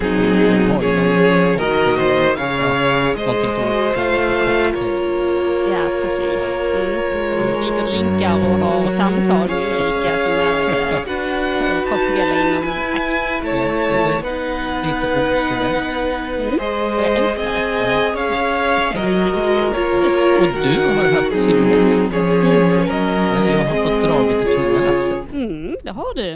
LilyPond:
<<
  \new Staff \with { instrumentName = "violin" } { \time 4/4 \tempo 4 = 76 gis'4 cis''4 dis''4 f''4 | dis''4 f''4 cis''2~ | cis''1 | f''2 fis''4 a''4 |
gis''4 a''4 fis''2~ | fis''4 dis''4 gis''4 f''4 | dis''4 cis''4 fis''4 gis'4 | cis''4 dis''2 cis''4 | }
  \new Staff \with { instrumentName = "violin" } { \time 4/4 dis'4 gis'4 ais'8 c''8 cis''4 | c''2 ais'2~ | ais'1 | cis''2 b'2~ |
b'4 cis''4 b'2~ | b'4 c''4 dis''4 cis''4 | ais'2. dis'4 | gis'4 ais'4 gis'2 | }
  \new Staff \with { instrumentName = "viola" } { \time 4/4 c'4 cis'4 fis'4 gis'4~ | gis'8 fis'8 f'2.~ | f'2 fis'2 | gis'2 fis'2 |
e'2 dis'2~ | dis'4 gis'2. | fis'4 f'4 fis'4 c'4 | cis'2 c'4 f'4 | }
  \new Staff \with { instrumentName = "cello" } { \time 4/4 fis4 f4 dis4 cis4 | gis4 a4 ais2~ | ais4 gis4 fis,4 fis4 | cis'2 d'4 dis'4 |
e'4 a4 b2~ | b4 gis4 c'4 cis'4 | fis8 gis8 ais4 dis4 fis4 | f4 fis4 gis4 cis4 | }
>>